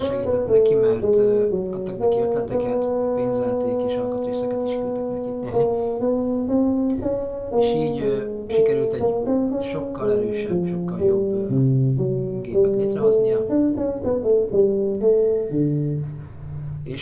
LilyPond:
\new Staff \with { instrumentName = "tuba" } { \time 4/4 \tempo 4 = 120 cis'8 b8 a4 gis4 fis4 | ais4 b2.~ | b2. ais4 | b4 c'4 cis'4 ais4 |
gis4 a4 ais8 c'8 cis'4 | gis4 f4 g4 c4 | fis4 g4 a4 d'8 cis'8 | b8 a8 g4 a4 d4 | }